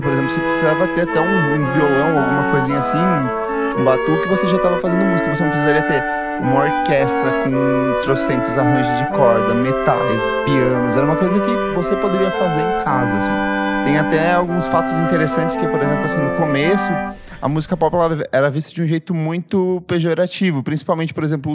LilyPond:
<<
  \new Staff \with { instrumentName = "flute" } { \time 4/4 \tempo 4 = 112 b'2 cis''2 | a'4 b'4 cis''2 | d''4 e''4 fis''2 | g''4 fis''8 e''8 d''4 e''4 |
fis''4 d''4 e''8 d''8 c''4 | d''2 e''4 fis''4 | g''2. e''4~ | e''2 d''2 | }
  \new Staff \with { instrumentName = "oboe" } { \time 4/4 gis'2 a'4 gis'4 | fis'4 e'4. a'8 cis''4~ | cis''8 b'8 a'2. | b'4 cis''4 b'4. a'8~ |
a'4 b'4 c''2 | g'8 a'8 b'4 c''2 | b'2. g'4~ | g'4 a'2 g'4 | }
  \new Staff \with { instrumentName = "clarinet" } { \time 4/4 e'2. cis'4~ | cis'4 b4 a8 cis'8 fis'8 g'8 | fis'4 e'4 d'2~ | d'4 cis'4 fis'4 e'4 |
d'4 g'2~ g'8 f'16 e'16 | d'4 g'2 a'4 | d'2. c'4~ | c'2. b4 | }
  \new Staff \with { instrumentName = "bassoon" } { \time 4/4 e2 a4 f4 | fis4 gis4 a4 ais4 | b4 cis'4 d'2 | b4 ais4 b4 cis'4 |
d'4 g4 c'8 b8 a4 | b4 g4 c'4 a4 | g2. c4 | c'8 b8 a8 g8 f4 g4 | }
>>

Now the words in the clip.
Por exemplo, você precisava ter até um, um violão, alguma coisinha assim, um, um batuque, você já estava fazendo música. Você não precisaria ter uma orquestra com trocentos arranjos de corda, metais, pianos. Era uma coisa que você poderia fazer em casa, assim. Tem até alguns fatos interessantes que, por exemplo, assim, no começo, a música pop ela era vista de um jeito muito pejorativo, principalmente, por exemplo, o